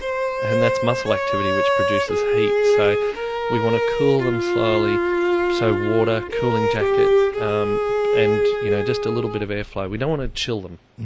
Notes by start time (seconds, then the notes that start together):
0.00 C5
1.05 C#5
2.08 G#4
3.14 A#4
4.19 F4
6.30 A#4
6.79 G4
7.33 G#4